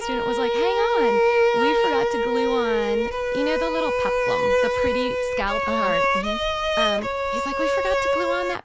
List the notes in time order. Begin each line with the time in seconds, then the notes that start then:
0.00 A#4
3.11 B4
5.47 C#5
6.23 D#5
7.02 C#5